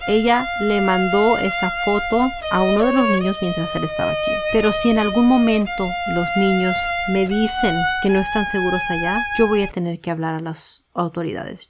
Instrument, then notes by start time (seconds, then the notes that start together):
violin
0.00 F5
2.41 D#5
2.80 C#5
3.20 D#5
5.66 F5
7.30 F#5
8.08 G#5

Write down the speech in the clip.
Ella le mandó esa foto a uno de los niños mientras él estaba aquí. Pero si en algún momento los niños me dicen que no están seguros allá, yo voy a tener que hablar a las autoridades.